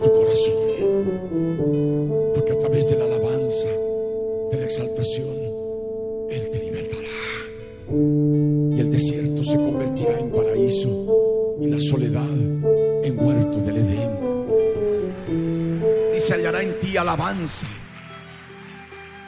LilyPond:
\new Staff \with { instrumentName = "tuba" } { \time 4/4 \tempo 4 = 114 a4. g8 fis8 e8 d4 | a1~ | a1~ | a2. d4~ |
d2 d'8 c'8 ais8 a8 | g4 a4 d2 | a4 d'4. cis'8 b8 a8 | gis8 fis8 e4 a2 | }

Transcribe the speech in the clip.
tu corazón. Porque a través de la alabanza, de la exaltación, Él te libertará. Y el desierto se convertirá en paraíso y la soledad en huerto del Edén. Y se hallará en ti alabanza